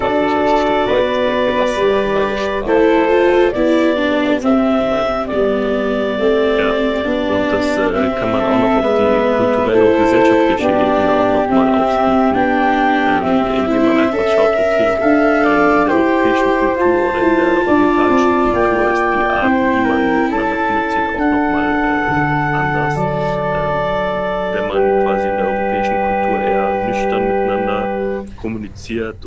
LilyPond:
<<
  \new Staff \with { instrumentName = "clarinet" } { \time 4/4 \tempo 4 = 68 d''2. c''4 | d''4 e''4 d''2~ | d''4 e''2 c''4 | d''4 e''4 g''4 e''4~ |
e''4 f''4 g''4 a''4~ | a''4 g''2 a''4 | fis''2 d''2 | b'1 | }
  \new Staff \with { instrumentName = "flute" } { \time 4/4 a'4 b'2 a'4 | g'1~ | g'4. a'8 b'4 a'4 | g'2.~ g'8 c''8 |
e''4. d''8 c''2 | d''2 c''8 ais'8 a'4~ | a'1 | g'1 | }
  \new Staff \with { instrumentName = "viola" } { \time 4/4 fis'2 g'4 e'8 f'8 | e'8 d'8 c'4 b4 c'4 | d'4 c'4 b4 e'4 | d'4 c'4 d'4 c'8 e'8 |
a'8 ais'8 a'4 g'4 f'4~ | f'2 e'2 | d'1~ | d'1 | }
  \new Staff \with { instrumentName = "tuba" } { \time 4/4 d'4 b4 g4 a4 | b4 c'4 g4 a4 | b4 c'4 gis4 a4 | b4 c'4 b4 c'4 |
cis'4 d'4 e'4 f'8 e'8 | d'8 c'8 ais4 c'4 cis'4 | d'4 d4 fis2 | g1 | }
>>